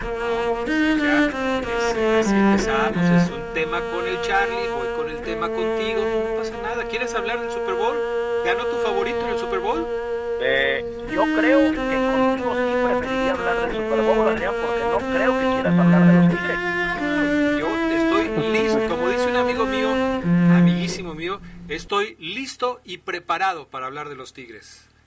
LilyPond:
\new Staff \with { instrumentName = "cello" } { \time 4/4 \tempo 4 = 92 ais4 dis'8 d'8 c'8 ais8 a8 g8 | a8 f8 ais2. | a2 ais2~ | ais1~ |
ais4 dis'4 c'4 b4 | c'8 ais8 a4 ais4 c'4 | f4 f'4 d'4 e'4 | a4 b4 c'4 f4 | }